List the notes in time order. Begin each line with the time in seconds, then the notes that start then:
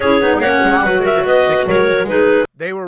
0.00 C#4 E4 G#4 C#5
0.21 B3 D#4
0.38 A#3 C#5 F#5
0.45 C#4
0.63 G#3
0.83 F#3 F#4 B4
1.02 A#4 E5
1.24 B3 B4 D#5
1.67 F#3 A#4 C#5
2.03 G#3 D#4 G#4 B4